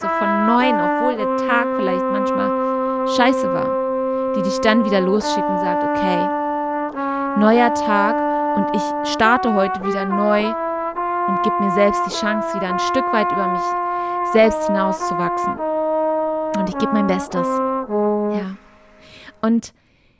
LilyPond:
\new Staff \with { instrumentName = "trombone" } { \time 4/4 \tempo 4 = 104 e'4 d'4 c'2~ | c'1~ | c'4 d'2. | cis'4 d'2. |
fis'4 g'8 f'8 e'4 f'4~ | f'4 e'4 f'2~ | f'4 dis'4 f'4 dis'4~ | dis'4 cis'4 c'4 gis4 | }